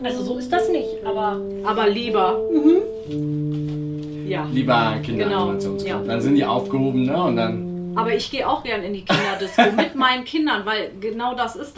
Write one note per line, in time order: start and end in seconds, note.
0.00 0.51 B3
0.52 1.01 A3
1.01 2.03 G3
2.05 3.06 A3
3.06 5.09 D3
5.12 7.12 G3
7.12 8.14 F3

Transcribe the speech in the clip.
Also so ist das nicht. Aber Aber lieber. Mhm. Ja. Lieber Kinderanimationsclub. Genau, ja. Dann sind die aufgehoben, ne? Und dann. Aber ich gehe auch gern in die Kinderdisco mit meinen Kindern, weil genau das ist